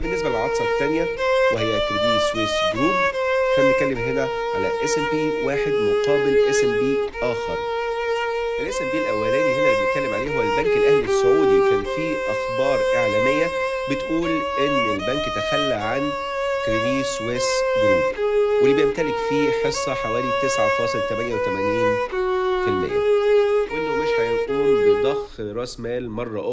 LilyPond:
\new Staff \with { instrumentName = "violin" } { \time 4/4 \tempo 4 = 76 ais'4. c''8 d''4 dis''8 cis''8 | c''4 ais'2 gis'4~ | gis'4 ais'2 c''4~ | c''4 ais'8 gis'8 g'4 c''4~ |
c''2 cis''4 dis''4 | cis''2 c''4 gis'4 | ais'4 cis''2 b'4 | fis'4 gis'4 ais'4 gis'4 | }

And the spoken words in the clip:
بالنسبة للعطسة الثانية وهي Credit Suisse Group إحنا بنتكلم هنا على SNB واحد مقابل SNB آخر. ال SNB الأولاني هنا اللي بنتكلم عليه هو البنك الأهلي السعودي. كان في أخبار إعلامية بتقول إن البنك تخلى عن Credit Suisse Group. واللي بيمتلك فيه حصة حوالي 9.88% وإنه مش هيقوم بضخ رأس مال مرة